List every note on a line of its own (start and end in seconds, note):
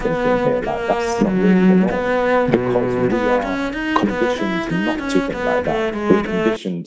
0.00 0.62 B3
0.64 1.25 A#3
1.25 1.88 F#3
1.90 2.49 B3
2.49 3.11 B2
3.11 3.42 B3
3.42 3.73 C#4
3.73 4.04 D#4
4.09 4.37 B3
4.37 4.68 E4
4.70 4.98 D#4
4.98 5.30 C#4
5.33 5.64 B3
5.66 5.93 A3
5.93 6.24 G#3
6.26 6.57 A3